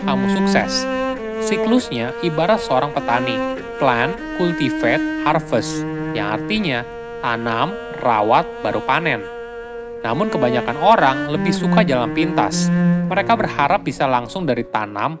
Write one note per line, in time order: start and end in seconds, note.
0.00 0.59 G3
0.61 1.17 C4
1.17 1.76 A3
1.80 2.97 A#3
2.97 3.56 C4
3.59 4.18 A#3
4.18 5.36 D#4
5.36 6.55 D#3
6.56 10.10 A#3
10.10 10.68 A3
10.68 10.97 A#3
11.01 11.31 D4
11.34 11.59 G3
11.59 11.88 F3
11.91 12.51 D#3
12.51 13.09 F3
13.09 13.68 A#2